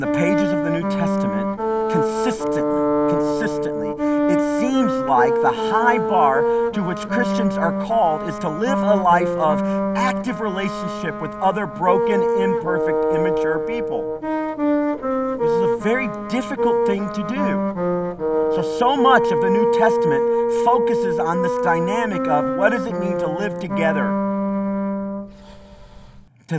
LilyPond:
\new Staff \with { instrumentName = "bassoon" } { \time 4/4 \tempo 4 = 76 d'4 g4 a4 d4~ | d4 d'4 c'8 ais8 a4 | ais8 gis8 g4 gis4 g8 f8 | g4 gis2 ais4 |
dis2 dis'8 d'8 c'8 ais8 | gis4 ais8 gis8 g8 f8 dis4 | ais2. b4 | c'4 f4 g2 | }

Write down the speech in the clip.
the pages of the New Testament, consistently, consistently, it seems like the high bar to which Christians are called is to live a life of active relationship with other broken, imperfect, immature people. This is a very difficult thing to do. So, so much of the New Testament focuses on this dynamic of what does it mean to live together, to